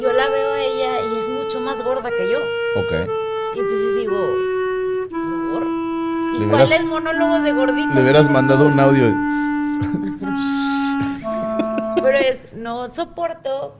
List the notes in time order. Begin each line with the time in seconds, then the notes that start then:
0.00 A4
2.06 A#4
3.05 A4
3.55 G4
4.04 F#4
5.10 E4
7.12 D4
10.17 C#4
11.20 A3